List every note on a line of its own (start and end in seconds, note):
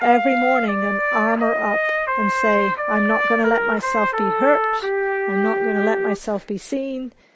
0.00 0.67 F5
0.67 1.36 D5
1.40 2.07 D#5
2.07 2.76 C5
2.77 3.43 D5
3.43 3.78 A#4
3.82 4.13 C5
4.13 4.82 A4
4.82 6.20 G4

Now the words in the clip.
every morning and armor up and say, I'm not going to let myself be hurt, I'm not going to let myself be seen.